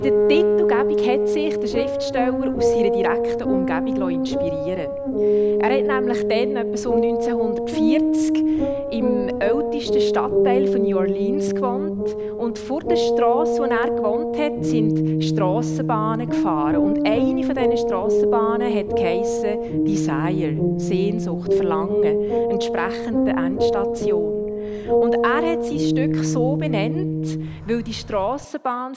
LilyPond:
\new Staff \with { instrumentName = "tuba" } { \time 4/4 \tempo 4 = 70 gis2 cis'8 c'8 ais4 | c'4 cis'4 gis2 | ais4 dis'4 cis'8 b8 ais8 gis8 | g2 gis4 ais4~ |
ais4 dis2 dis'8 d'8 | c'8 ais8 gis4 ais4 dis4 | f4 g8 gis8 ais4 c'8 ais8 | gis4 ais4 dis2 | }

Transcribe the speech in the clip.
der Titelgebung hat sich der Schriftsteller aus seiner direkten Umgebung inspirieren. Er hat nämlich dann, etwa um 1940, im ältesten Stadtteil von New Orleans gewohnt und vor der Straße, wo er gewohnt hat, sind Strassenbahnen gefahren und eine von diesen Strassenbahnen hat geheissen Desire, Sehnsucht, Verlangen, entsprechend der Endstation. Und er hat sein Stück so benannt, weil die Strassenbahn